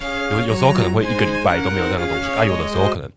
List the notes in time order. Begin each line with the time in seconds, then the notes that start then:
0.00 C#4 G#4 C#5 F5
0.47 F#3 F#4 A#5
0.74 F4
0.98 G#3 D#4 C5 G#5
1.47 A#3 C#4 A#4 F#5
1.71 C4 D#4
1.96 C#4 F4 G#4 F5
2.11 F#4
2.21 G#4 C#5
2.47 G#3 D#5
2.71 F#4 C5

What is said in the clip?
有有时候可能会一个礼拜都没有这样的东西啊，有的时候可能，